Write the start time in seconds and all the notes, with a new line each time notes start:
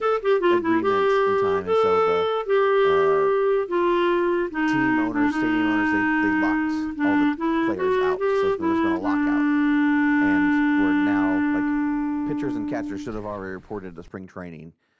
0.01 A4
0.22 G4
0.40 F4
0.61 E4
0.82 G4
1.64 A4
2.45 G4
3.68 F4
4.51 D#4
5.11 D4
5.30 D#4
6.95 D4
7.36 E4
7.75 F#4
8.17 G4
8.58 E4
9.00 D4